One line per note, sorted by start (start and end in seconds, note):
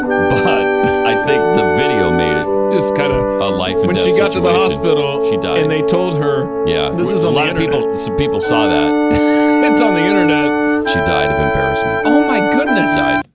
0.00 1.20 B3
0.00 3.64 D4
0.00 1.24 G4
0.09 1.26 G5
1.24 2.42 A3
1.24 2.44 F#4
1.24 2.46 F#5
2.42 3.62 G3
2.42 3.64 B4
2.42 8.42 E5
3.64 8.46 A3
3.64 8.44 C#4
3.64 13.22 A4
8.42 10.84 D4
8.42 10.85 D4
8.42 10.81 F#5
10.84 12.01 C#4
10.84 12.04 E4
10.84 12.04 G5
12.01 13.21 D4
12.01 12.64 D4
12.01 12.63 F#5
12.66 13.22 E4
12.66 13.22 G5